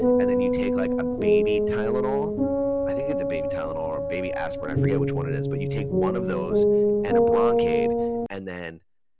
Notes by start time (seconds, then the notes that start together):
0.00 B3
1.20 G#3
2.37 C#4
4.75 C#3
5.90 F#3
6.49 G#3
7.09 A#3